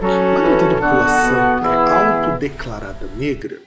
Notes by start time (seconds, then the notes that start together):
0.00 F#3 C#4 F#4 A4
0.40 E3
0.78 D3 B3 F#4
1.21 B2
1.60 E3 E4 G#4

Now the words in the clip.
que mais da metade da população é autodeclarada negra,